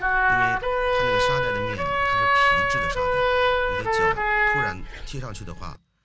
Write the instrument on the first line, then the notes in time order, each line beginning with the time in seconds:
oboe
0.00 F#4
0.61 B4
1.77 C#5
2.95 B4
3.84 A4
4.16 G#4